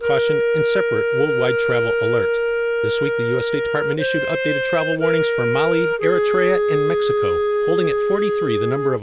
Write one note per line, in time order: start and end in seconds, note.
0.00 3.98 A#4
3.98 4.98 C5
4.99 5.99 A#4
5.99 8.99 G#4